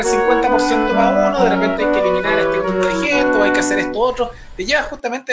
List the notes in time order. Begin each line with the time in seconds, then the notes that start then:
0.00 A#3 F#4 C#5 F#5
0.24 E4
0.44 B3 D4 B4
0.69 A3
0.90 G3 C#4 E5
1.11 B3
1.34 F#3 C#4 A#4 F#5
1.57 E5
1.77 B3 D4 F#4 D5
2.00 F#4 B4
2.22 E3 G4 C#5
2.62 F#3 F#4 A#4
2.89 E4
3.08 B2 D4 F#4 B4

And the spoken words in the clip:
el 50% más uno, de repente hay que eliminar a este grupo de gente o hay que hacer esto otro, te lleva justamente